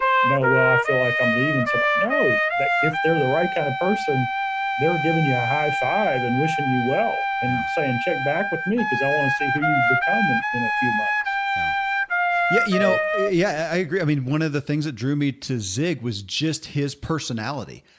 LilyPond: \new Staff \with { instrumentName = "trumpet" } { \time 4/4 \tempo 4 = 144 c''4 ais'4 dis''2 | d''4 dis''4 f''4 g''4~ | g''1~ | g''1~ |
g''1~ | g''4 gis''4. g''8 f''4 | g''4 gis''2 g''4~ | g''4 f''4. dis''4. | }